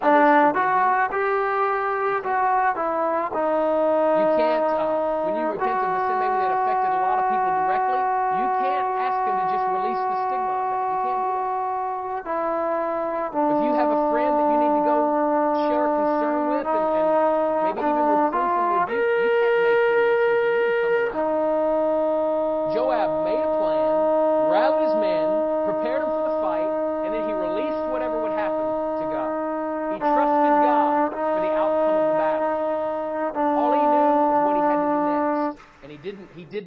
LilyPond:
\new Staff \with { instrumentName = "trombone" } { \time 4/4 \tempo 4 = 54 d'8 fis'8 g'4 fis'8 e'8 dis'4~ | dis'4 fis'2.~ | fis'2. e'4 | d'2. dis'4 |
d'8 f'8 ais'2 dis'4~ | dis'1~ | dis'2. d'4 | dis'2 d'2 | }